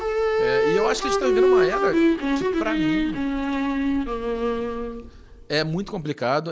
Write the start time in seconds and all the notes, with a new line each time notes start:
0.00 A4
1.00 G4
1.22 F#4
1.71 G4
1.92 E4
2.20 C#4
2.41 F#4
2.53 E4
2.64 D#4
3.14 C#4
4.06 A#3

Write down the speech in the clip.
É, e eu acho que a gente está vivendo uma era que, para mim, é muito complicado.